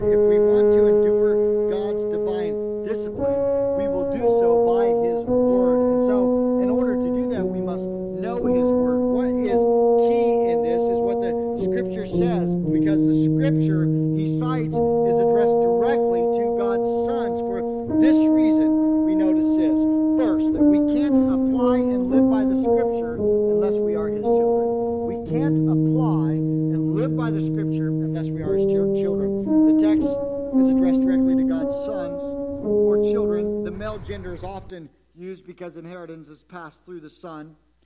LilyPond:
\new Staff \with { instrumentName = "tuba" } { \time 4/4 \tempo 4 = 57 gis2. cis'4 | ais4 b2 fis4 | b4 ais2 fis8 f8 | dis2 ais2~ |
ais4 dis'2~ dis'8 d'8 | c'8 b8 c'8 ais8 gis4 ais4 | dis2. g4 | dis'8 cis'8 c'4 cis'4 gis4 | }